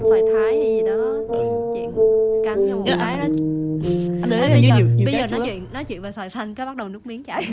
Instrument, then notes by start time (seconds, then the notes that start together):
tuba
0.00 A3
1.29 A#3
1.95 A3
2.54 G3
2.86 F3
3.18 D#3
3.83 F3
4.46 A#2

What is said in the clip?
xoài thái hay gì đó. Ừ. Chuyện cắn vô một Dạ, cái đó anh để là bây như giờ, nhiều, nhiều bây giờ nói lắm. chuyện nói chuyện về xoài xanh cái bắt đầu nước miếng chảy.